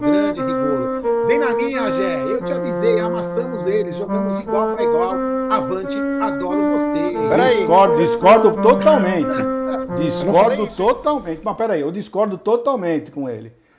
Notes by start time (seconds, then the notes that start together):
0.00 D4
0.36 C4
1.02 A#3
1.71 C4
2.40 F3
4.06 G3
4.45 A3
4.76 A#3
5.07 C4
5.82 C#4
6.47 D4
7.12 A3
7.84 A#3
8.20 A3
8.54 G3
9.19 C4
9.87 F3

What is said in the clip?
Grande Rigolo. Vem na minha, Gé. Eu te avisei, amassamos eles, jogamos de igual para igual. Avante, adoro você. Discordo, discordo totalmente. discordo totalmente. Mas peraí, eu discordo totalmente com ele.